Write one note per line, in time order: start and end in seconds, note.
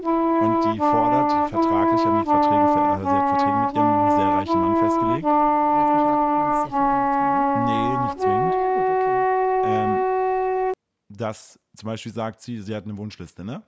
0.00 0.74 E4
0.75 1.49 D4
1.50 2.23 E4
2.23 2.97 D4
2.99 3.71 C#4
3.71 4.44 D4
4.44 5.18 E4
5.19 6.67 D4
6.67 8.15 C#4
8.15 10.74 F#4